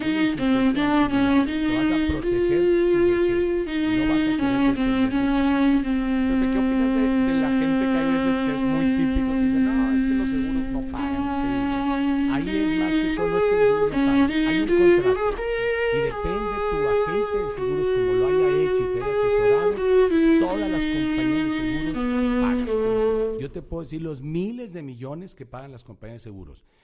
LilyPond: \new Staff \with { instrumentName = "viola" } { \time 4/4 \tempo 4 = 82 dis'8 c'8 d'8 cis'8 dis'4 f'4~ | f'4 dis'4 cis'8 c'8 cis'4 | c'1~ | c'2. cis'4~ |
cis'4 dis'4 gis'4 cis'8 dis'8 | f'8 fis'16 gis'16 ais'4 gis'2 | fis'2 gis'4 fis'8 e'8 | dis'2 b4 a4 | }